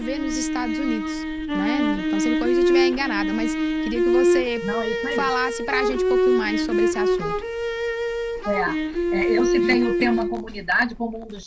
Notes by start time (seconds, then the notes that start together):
0.00 D#4
1.48 D4
1.97 D#4
2.43 F4
2.99 D#4
3.94 F4
4.45 A#4
5.68 G#4
5.93 F#4
6.44 D#4
6.69 F4
6.94 F#4
7.20 G#4
7.42 A#4
8.43 G#4
8.67 D#4
8.94 F4